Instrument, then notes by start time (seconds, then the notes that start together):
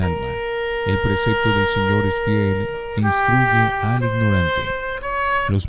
oboe
0.01 A#4
3.02 G4
4.00 C5
5.01 C#5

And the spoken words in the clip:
alma. El precepto del Señor es fiel e instruye al ignorante. Los